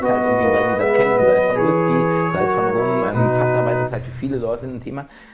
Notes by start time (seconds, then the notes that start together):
0.00 B3 F#4 B4 D#5
0.41 A#3
0.79 G#3 B3 E5
1.18 F#3 D#5
1.54 E3 G#4 C#5
2.34 F#3 F#4 A#4
2.74 E4
3.13 B2 D#4 F#4 B4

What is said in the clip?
es halt irgendwie, weil sie das kennen, sei es von Whisky, sei es von Rum, ähm, Fassarbeit ist halt für viele Leute ein Thema.